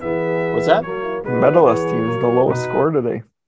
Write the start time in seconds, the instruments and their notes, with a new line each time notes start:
0.00 tuba E3, trombone B3, horn G#4, trumpet E5
0.81 tuba F#3, trombone A#3, horn F#4, trumpet C#5
1.03 horn E4
1.23 tuba G#3, trombone B3, horn D#4, trumpet B4
1.44 tuba F#3
1.64 tuba E3, horn G#4, trumpet C#5
2.04 tuba F#3, trombone A#3, horn F#4
2.45 tuba B2, trombone D#4, trumpet B4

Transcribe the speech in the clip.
Was that medalist? He was the lowest score today.